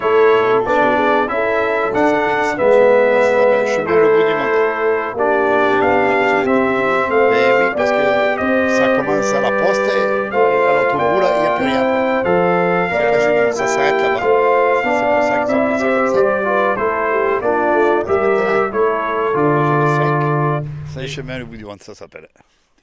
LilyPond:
<<
  \new Staff \with { instrumentName = "trumpet" } { \time 4/4 \tempo 4 = 93 cis''4 d''4 e''4 fis''4 | e''2 c''2 | d''4 f''4 e''4 f''4 | g''4 dis''4 d''2 |
f''4 g''2 f''4~ | f''4 g''4 f''2 | e''4 d''4 c''4 d''4 | e''4 cis''4 d''2 | }
  \new Staff \with { instrumentName = "horn" } { \time 4/4 a'4. gis'8 a'2 | b'2 a'2 | g'2. c''4 | d''4 c''4 b'2 |
c''4 d''4 c''2 | d''4 g'4 c''4 d''4~ | d''8 c''4 b'8 a'8 g'8 f'4 | ais'4 a'2. | }
  \new Staff \with { instrumentName = "trombone" } { \time 4/4 e'4 d'4 e'4 d'4 | b2 e'2 | d'2 c'2 | g'1 |
f'2 e'4 a'4 | ais'4 e'4 f'4 d'4 | e'8 g'4 f'8 e'4 d'4 | g'4 e'4 f'2 | }
  \new Staff \with { instrumentName = "tuba" } { \time 4/4 a4 b4 cis'4 d'4 | gis2 a2 | ais4 b4 c'4 a4 | b4 c'4 g2 |
a4 ais4 c'4 f4 | ais2 a4 b4 | c'4 g4 a4 ais8 a8 | g4 a4 d2 | }
>>